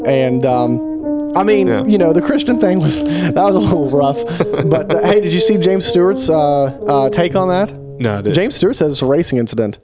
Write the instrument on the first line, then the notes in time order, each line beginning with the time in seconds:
tuba
0.00 A#3
0.50 D#4
1.02 D4
1.48 C4
1.97 D4
2.47 D#4
2.95 D4
3.43 D#4
3.68 D4
3.91 C4
4.13 A#3
4.39 G#3
4.61 G3
4.88 G#3
5.35 A3
5.85 A#3
6.07 C4
6.33 C#4
6.79 G#3
7.29 C#3